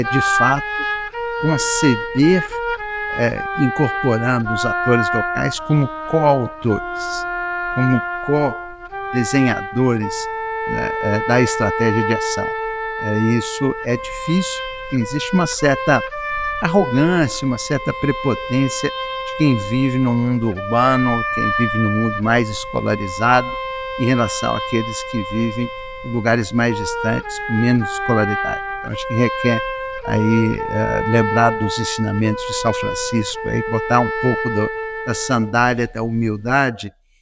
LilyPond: \new Staff \with { instrumentName = "oboe" } { \time 4/4 \tempo 4 = 54 g'8 gis'8 ais'4 gis'16 ais'16 gis'8 g'4 | f'4 dis'4 f'2 | g'4 a'2.~ | a'8 c''4 b'8 c''8 d''8 b'8 c''8~ |
c''2~ c''8 d''4. | c''1 | ais'8 gis'8 g'4 c''4 ais'8 a'8~ | a'4 b'4 a'2 | }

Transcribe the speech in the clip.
é, de fato conceber, é, incorporando os atores locais como coautores, como co-desenhadores né, é, da estratégia de ação. É, isso é difícil, porque existe uma certa arrogância, uma certa prepotência de quem vive no mundo urbano, quem vive no mundo mais escolarizado, em relação àqueles que vivem em lugares mais distantes, com menos escolaridade. Então, acho que requer aí uh, lembrar dos ensinamentos de São Francisco, aí botar um pouco do, da sandália da humildade